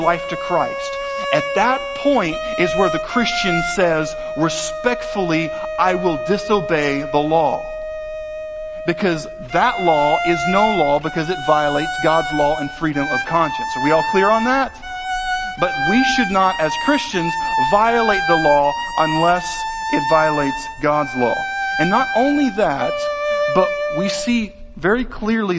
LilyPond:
\new Staff \with { instrumentName = "violin" } { \time 4/4 \tempo 4 = 79 cis''2. dis''4 | f''4 dis''2.~ | dis''1~ | dis''8 f''2 fis''4.~ |
fis''4 g''8 a''2 fis''8~ | fis''8 g''4 ais''4 a''4 g''8~ | g''8 ais''4 a''2 g''8~ | g''2 d''2 | }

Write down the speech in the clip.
life to Christ? At that point is where the Christian says, respectfully, I will disobey the law. Because that law is no law because it violates God's law and freedom of conscience. Are we all clear on that? But we should not, as Christians, violate the law unless it violates God's law. And not only that, but we see very clearly